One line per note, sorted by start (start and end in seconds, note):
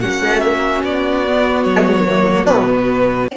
0.00 0.82 A#3
0.00 1.25 C#4
0.00 3.28 F#4
0.00 0.40 F#5
0.40 0.81 E5
0.83 1.64 B3
0.83 1.63 D5
1.27 2.08 B3
1.63 2.46 F#3
1.63 2.45 C#5
2.08 2.45 A#3
2.45 3.28 B2
2.45 3.27 B3
2.45 3.28 B4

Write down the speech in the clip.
que ser carnívoros. No, hay